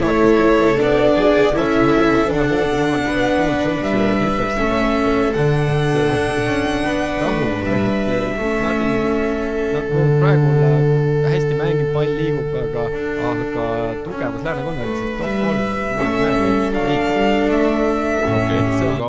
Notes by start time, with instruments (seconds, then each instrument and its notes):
0.00 double bass A3, viola E4 A4, violin C#5
0.76 double bass B3, viola D4, violin D5
1.15 viola G#4
1.53 double bass C#4, viola E4 A4, violin E5
2.28 viola D4, double bass D4, violin F#5
3.06 double bass B3, viola B4
3.81 double bass G3, violin E5
4.57 double bass A3, viola C#4 A4
5.33 double bass D3, viola D4, violin F#5
6.14 double bass D4
6.45 double bass C#4
6.84 double bass B3, viola B4
7.23 double bass A3
7.62 double bass G3, violin E5
8.37 double bass A3, viola C#4 A4
9.88 double bass D3, viola D4, violin F#5
12.92 double bass D4
14.10 double bass C#4
14.44 double bass B3, viola B4
14.84 double bass A3
15.21 double bass G3, violin E5
15.98 double bass A3, viola C#4 A4
16.36 double bass G3
16.72 double bass F#3, viola D4, violin F5
17.12 double bass G3
17.47 double bass A3, violin E5
18.23 double bass A2, viola C#4
18.64 viola G4